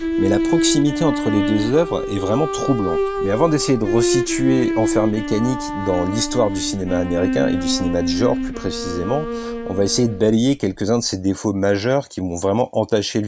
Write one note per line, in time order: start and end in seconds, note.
0.00 0.85 E4
0.85 1.71 D4
1.73 3.84 G4
3.84 4.27 F4
4.27 5.13 E4
5.14 6.85 D4
6.85 8.53 C4
8.53 10.24 A#3